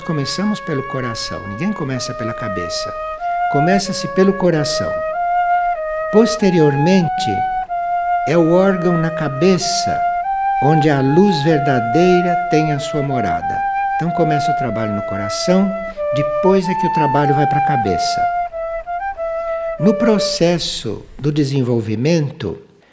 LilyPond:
\new Staff \with { instrumentName = "flute" } { \time 4/4 \tempo 4 = 94 cis''2. dis''4~ | dis''4 f''4 cis''4 dis''4 | f''4 dis''4 gis''4 fis''4 | f''4 dis''2 f''4 |
g''4 gis''4 f''2 | e''8 f''8 g''4 f''4 e''4~ | e''4 d''4 a''4 g''4 | f''4 e''8 f''16 g''16 e''4 d''4 | }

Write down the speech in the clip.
começamos pelo coração, ninguém começa pela cabeça. Começa-se pelo coração. Posteriormente, é o órgão na cabeça onde a luz verdadeira tem a sua morada. Então começa o trabalho no coração, depois é que o trabalho vai para a cabeça. No processo do desenvolvimento,